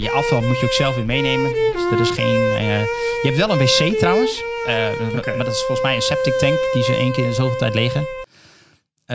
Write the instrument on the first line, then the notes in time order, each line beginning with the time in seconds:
violin
0.02 A#4
0.40 C5
1.10 A#4
1.53 A4
1.74 F4
2.16 C5
2.59 A#4
3.47 C5
3.90 A4
4.35 A#4
5.22 C5